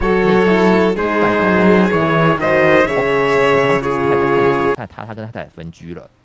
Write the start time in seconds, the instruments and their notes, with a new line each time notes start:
0.00 cello F#3, horn F#4, violin A4, trumpet C#5
0.46 horn E4
0.95 cello G#3, horn D#4, violin G#4, trumpet C5
1.41 cello F#3
1.90 cello E3, horn E4, trumpet C#5
2.37 cello D#3, horn F#4, violin C5, trumpet D#5
2.85 cello C#3, horn G#4, violin C#5, trumpet E5
3.81 horn F4, violin G#4, trumpet C#5